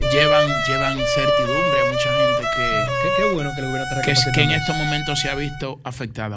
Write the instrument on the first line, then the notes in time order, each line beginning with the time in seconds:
violin
0.01 D5
0.47 E5
0.98 D5
1.45 C#5
1.92 D5
2.42 E5
2.87 C#5
3.38 F#5